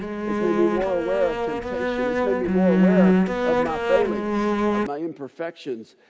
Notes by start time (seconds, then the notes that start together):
0.00 G#3
0.83 A#3
1.62 B3
2.47 F#3
3.27 B3
3.66 A#3
4.05 G#3